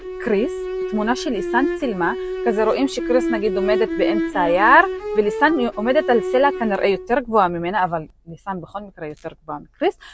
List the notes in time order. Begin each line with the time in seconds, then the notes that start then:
0.00 F#4
1.34 F4
1.80 F#4
2.97 E4
3.42 F#4
3.87 E4
4.33 D4
4.56 E4
4.79 F#4
4.99 G#4
5.24 A4
5.46 G4
5.73 F#4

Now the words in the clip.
קריס, תמונה של ליסן צילמה, כזה רואים שקריס נגיד עומדת באמצע היער, וליסן עומדת על סלע כנראה יותר גבוהה ממנה, אבל ליסן בכל מקרה יותר גבוהה מקריס,